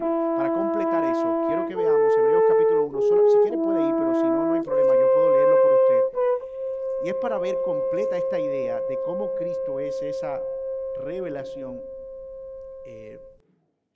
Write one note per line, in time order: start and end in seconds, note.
0.00 1.74 E4
1.74 2.90 A4
2.93 3.49 G#4
3.49 4.65 E4
4.67 6.13 C5
6.13 6.40 B4
6.40 13.39 C5